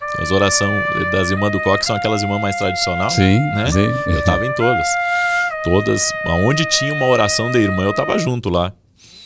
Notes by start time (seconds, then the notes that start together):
0.00 D5
1.36 D#5
1.85 F5
3.71 D5
4.59 F5
5.50 D#5